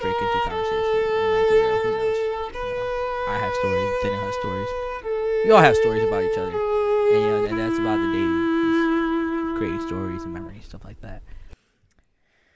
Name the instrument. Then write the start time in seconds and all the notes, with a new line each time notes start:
violin
0.00 A#4
0.50 A4
2.54 B4
5.02 A4
6.51 G#4
7.50 E4